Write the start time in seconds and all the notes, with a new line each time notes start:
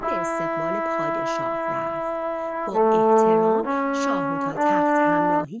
0.01 E4
2.73 A3
3.64 C#4
4.55 D4